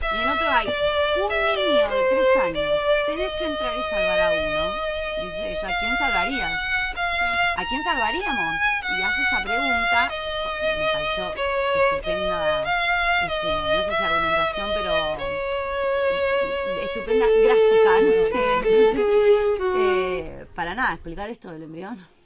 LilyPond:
\new Staff \with { instrumentName = "violin" } { \time 4/4 \tempo 4 = 95 e''4 d''4 e''8 d''8 c''4 | d''4 dis''2.~ | dis''4 f''4 fis''4 f''4 | ais''4 gis''4 fis''4 f''4 |
dis''2 cis''4 dis''4 | f''4 dis''4 e''4 dis''4 | cis''2. a'4~ | a'4 b'8 a'8 gis'4 fis'4 | }